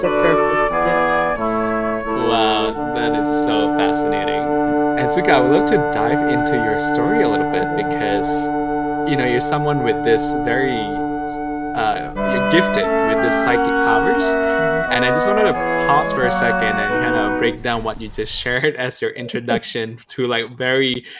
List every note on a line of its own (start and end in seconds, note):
0.00 0.68 D3
0.00 0.67 F#4
0.00 0.36 B4
0.00 1.35 D5
0.37 0.70 A4
0.69 1.34 E3
0.69 1.36 B3
0.69 1.39 G#4
1.34 2.01 A2
1.34 2.04 A3
1.34 2.03 E4
1.34 2.70 C#5
2.03 2.72 A3
2.03 2.71 E4
2.03 12.14 A4
2.72 12.14 D3
2.72 12.82 D4
2.72 12.16 F#5
12.14 12.82 G3
12.14 12.82 B4
12.14 13.50 E5
12.82 13.47 A3
12.82 14.85 C#4
12.82 13.15 A4
13.16 13.50 G4
13.47 14.82 A#3
13.47 14.17 F#5
13.54 15.52 F#4
14.19 14.86 E5
14.86 15.87 B3
14.86 15.53 B3
14.86 15.53 D#5
15.52 16.20 E3
15.52 16.19 G#4
15.52 16.87 C#5
15.87 16.02 A#3
16.02 16.19 G#3
16.20 16.86 F#3
16.20 16.87 A#3
16.20 17.55 F#4
16.86 17.54 B2
16.86 17.55 D#4
16.86 17.54 B4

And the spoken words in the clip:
the purpose. Yeah. Wow, that is so fascinating. And Suka, I would love to dive into your story a little bit because you know you're someone with this very uh you're gifted with this psychic powers Mhm. and i just wanted to pause for a second and kind of break down what you just shared as your introduction to like very